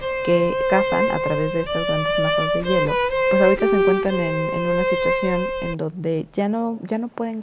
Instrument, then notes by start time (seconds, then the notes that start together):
violin
0.00 C5
1.66 D5
2.64 C5
2.87 B4
3.10 C5
3.58 G4
4.08 C5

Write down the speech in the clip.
que cazan a través de estas grandes masas de hielo pues ahorita se encuentran en, en, una situación en donde ya no, ya no pueden